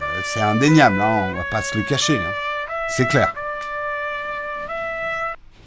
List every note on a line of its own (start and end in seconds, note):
0.00 0.66 D5
0.66 1.33 B4
1.33 2.00 C#5
2.00 2.67 D5
2.68 3.34 E5
3.35 4.68 D5
4.68 5.34 E5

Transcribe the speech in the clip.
C'est indéniable, hein, on va pas se le cacher. C'est clair.